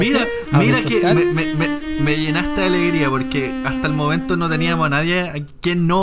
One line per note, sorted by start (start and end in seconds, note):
0.00 0.45 A#4
0.46 0.90 D#4
0.91 1.35 F4
1.35 1.57 D#4
1.57 1.80 D4
1.80 2.25 D#4
2.26 3.12 D4
3.12 4.46 C4
4.47 4.92 B3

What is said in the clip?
Mira, Ahora mira que me- me- llenaste de alegría porque hasta el momento no teníamos a nadie a quien no